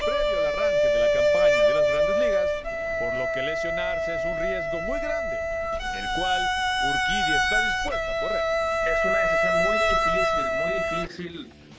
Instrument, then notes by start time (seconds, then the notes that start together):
violin
0.00 D5
2.64 E5
5.79 F#5
7.90 E5